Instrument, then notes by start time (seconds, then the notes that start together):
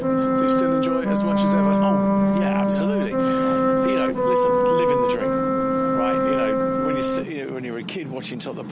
bassoon
0.00 C4
1.03 G3
3.09 C4
4.13 B3
5.17 C4